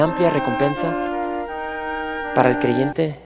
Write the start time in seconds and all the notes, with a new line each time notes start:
0.00 C4 D#4 C5 A5
0.36 G5
0.73 D4 F4 F5
1.11 A#4
1.46 D#4 G5
2.22 D4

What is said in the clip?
amplia recompensa para el creyente